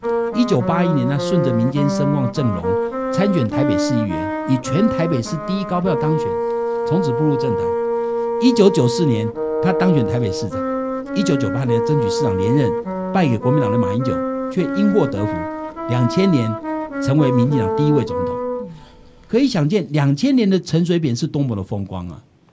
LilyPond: \new Staff \with { instrumentName = "bassoon" } { \time 4/4 \tempo 4 = 103 ais8 gis8 fis4 f4 g4 | gis8 ais8 c'4 d'4 dis'4 | c'4 gis4 ais2~ | ais1 |
dis2 c'4 cis'4 | ais2 fis4 b4 | c'4 cis'4 dis'4 e'4~ | e'8 dis'8 cis'8 b8 a4 b4 | }